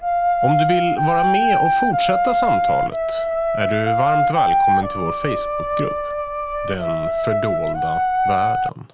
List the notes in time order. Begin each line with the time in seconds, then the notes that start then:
0.00 F5
0.95 G5
1.92 F5
2.90 E5
3.83 F5
4.34 G5
4.82 D5
6.78 E5
7.74 F#5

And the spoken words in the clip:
Om du vill vara med och fortsätta samtalet är du varmt välkommen till vår Facebookgrupp. Den fördolda världen.